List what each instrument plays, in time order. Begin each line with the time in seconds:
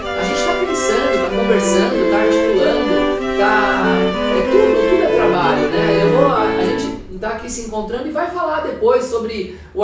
0.00 cello B3, viola G4, violin D5 F5
0.65 cello C4, violin C5 E5
1.28 cello G3, violin B4 D5
1.62 viola F4
1.90 cello A3, viola E4, violin A4 C5
2.54 cello B3, viola D4, violin D5
2.89 violin G4
3.16 viola C4, cello C4, violin E5
3.82 cello F#3, violin A4 D5
4.12 cello G#3, viola B3, violin B4
4.43 cello A3, viola C4, violin C5
4.74 viola E4, violin A4
5.06 cello D3, viola F4, violin B4
5.40 viola B3, violin G#4 C5
5.55 violin F#4 D5
5.69 cello E3, viola E4, violin G#4 B4
6.03 viola D4
6.34 cello A2, viola C#4, violin E4 A4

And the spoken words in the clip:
A gente está pensando, está conversando, está articulando, tá é tudo, tudo é trabalho, né? Eu vou, a, a gente está aqui se encontrando e vai falar depois sobre o